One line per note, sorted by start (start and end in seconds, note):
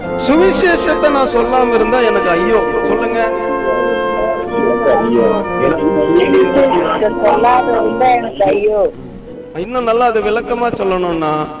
0.00 0.34 F3
0.00 0.65 C4
0.00 0.32 A4
0.00 0.64 F5
0.32 0.64 G3
0.32 0.64 B4
0.64 1.28 A3
0.64 5.12 F4
0.64 1.29 C5
0.64 1.29 D#5
1.29 3.20 A#3
1.29 3.17 A#4
1.29 3.21 D5
3.17 4.47 A3
3.17 4.45 C5
3.17 4.46 C5
4.46 4.79 A#3
4.46 6.37 A#4
4.46 5.10 D5
4.79 5.11 A3
5.12 5.46 G3
5.12 5.44 D#4
5.12 5.43 D#5
5.43 5.76 F3
5.43 5.74 F4
5.43 5.74 D5
5.74 6.40 D#3
5.74 6.38 G4
5.74 7.02 C5
6.37 7.05 F3
6.37 6.71 F4
6.37 7.01 A4
6.71 7.03 D#4
7.02 8.32 A#2
7.02 8.31 C#4
7.02 8.33 F4
7.02 8.29 A#4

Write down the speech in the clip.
சுவிசேஷத்தை நான் சொல்லாம இருந்தா எனக்கு ஐயோ. சொல்லுங்க. சொல்லாத இருந்தா எனக்கு ஐயோ. இன்னும் நல்லா அது விளக்கமா சொல்லணும்னா